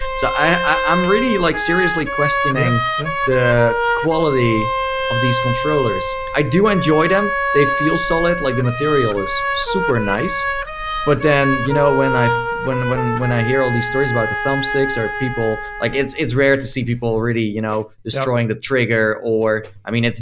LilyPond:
\new Staff \with { instrumentName = "oboe" } { \time 4/4 \tempo 4 = 118 c''2. gis'4 | cis''4 dis''4 cis''8 c''8 ais'4 | c''1~ | c''4 cis''2.~ |
cis''4 dis''4 cis''4 ais'8 b'8 | cis''4 dis''4 cis''4 ais'4~ | ais'4 b'8 a'8 gis'2~ | gis'1 | }